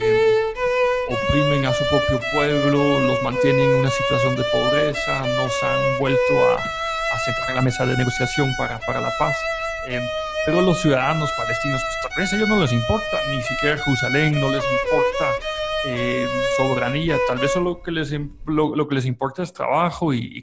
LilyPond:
\new Staff \with { instrumentName = "violin" } { \time 4/4 \tempo 4 = 109 a'4 b'4 cis''4 d''4 | e''8 d''8 cis''4 b'4 cis''4 | d''4 e''8 d''8 cis''4 b'4 | e''2 fis''2 |
e''2 dis''2 | e''2 fis''4 dis''4~ | dis''8 e''8 fis''4 dis''8 cis''8 b'8 cis''8 | dis''4 cis''2 b'8 cis''8 | }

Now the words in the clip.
oprimen a su propio pueblo, los mantienen en una situación de pobreza, no se han vuelto a, a sentar en la mesa de negociación para, para la paz. Eh, pero los ciudadanos palestinos, pues tal vez a ellos no les importa, ni siquiera Jerusalén, no les importa eh, soberanía, tal vez solo lo que les, lo, que les importa es trabajo y,